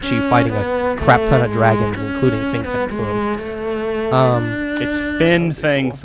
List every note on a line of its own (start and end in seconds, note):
0.01 0.49 C#4
0.49 0.97 B3
0.99 1.45 A3
1.45 1.93 G#3
1.95 2.64 C#4
2.64 2.88 B3
2.89 3.38 G#3
3.38 4.32 A3
4.32 5.29 D4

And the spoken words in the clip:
Chi fighting a crap ton of dragons, including Fing Fang Foom. Um, It's Fin That would be Fang cool.